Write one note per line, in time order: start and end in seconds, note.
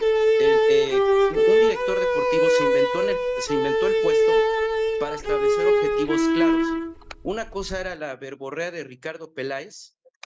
0.00 0.87 A4
0.90 1.34 G4
1.34 1.74 A4
1.74 3.46 B4
3.46 5.20 A4
5.24 6.08 G#4
6.08 6.94 E4